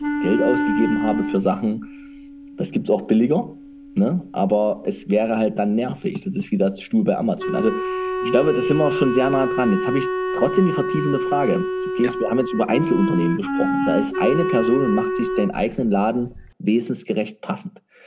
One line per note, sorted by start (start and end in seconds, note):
0.00 1.41 D4
1.41 7.38 C#4
7.38 12.67 F#4
12.68 13.39 E4
13.41 14.11 C#4
14.11 15.52 F#4